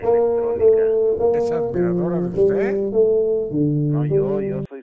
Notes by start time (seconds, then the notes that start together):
0.02 A#3
0.58 A3
1.19 A#3
1.73 F3
2.35 G3
2.92 A3
3.51 D3
4.09 G3